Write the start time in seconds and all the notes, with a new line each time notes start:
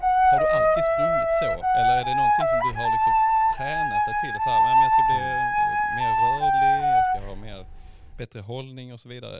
0.00 F#5
0.37 D#5
0.75 E5
1.60 F#5
2.02 G#5
2.40 E5
2.60 B5
2.75 G#5
2.83 A5
3.56 G#5
4.37 A5
5.17 G#5
5.99 A5
6.40 G5
6.79 F#5